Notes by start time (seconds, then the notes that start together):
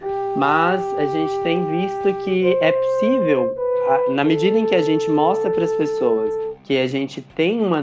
0.01 G4
2.41 C5
3.56 B4
4.22 A4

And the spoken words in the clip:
Mas a gente tem visto que é possível na medida em que a gente mostra para as pessoas que a gente tem uma